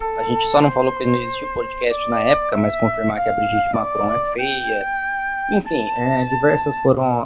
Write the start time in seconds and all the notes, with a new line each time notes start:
0.00 A4
0.61 C5
1.89 D5
2.51 E5
3.15 F5
3.73 D5
4.37 G5
5.64 A5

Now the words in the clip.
a gente só não falou porque não existia podcast na época, mas confirmar que a Brigitte Macron é feia, enfim, é, diversas foram